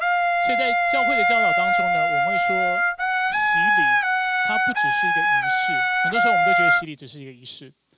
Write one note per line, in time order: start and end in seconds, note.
0.00 2.97 F5
2.98 3.32 F#5
3.32 4.02 G#5
4.02 4.72 F#5
4.74 5.42 G#5
5.42 6.12 F#5
6.13 6.83 F5